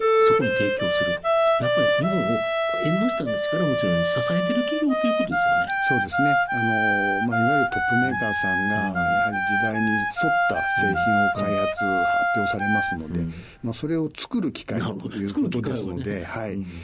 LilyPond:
\new Staff \with { instrumentName = "clarinet" } { \time 4/4 \tempo 4 = 148 a'4 c''4 d''4 e''4 | d''4 e''2. | d''1 | dis''4 f''4 g''4 f''4 |
g''2 f''4 fis''4 | gis''2 f''4 g''4 | gis''4 f''4 g''4 f''4 | dis''4 f''2 g''4 | }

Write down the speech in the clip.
そこに提供する。やっぱり日本を縁の下の力持ちの支えてる企業ということですよね。そうですね。あの、まあ、いわゆるトップメーカーさんが、やはり時代に沿った製品を開発、うん、発表されますので、うん、まあ、それを作る機会ということですので、ね、はい、うん、